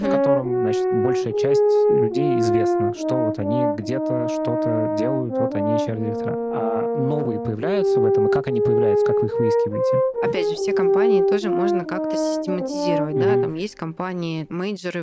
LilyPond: \new Staff \with { instrumentName = "horn" } { \time 4/4 \tempo 4 = 142 cis'4 fis'2 gis'4~ | gis'4 f'2 dis'4 | d'4 dis'2.~ | dis'8 c'8 d'4 ais2~ |
ais2 g'2 | gis'2 ais'4 c''4 | ais'8 gis'8 g'2 f'4 | dis'4. d'16 c'16 d'4 g'4 | }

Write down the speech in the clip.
в котором, значит, большая часть людей известна, что вот они где-то что-то делают, вот они HR-директора. А новые появляются в этом, и как они появляются, как вы их выискиваете? Опять же, все компании тоже можно как-то систематизировать, да, там есть компании менеджеры